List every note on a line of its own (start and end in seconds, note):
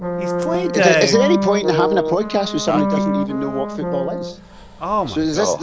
0.00 1.09 F3
1.10 1.61 G3
1.61 2.15 D#3
2.18 2.73 G#3
2.73 3.27 G3
3.27 3.79 G#3
3.79 4.33 F3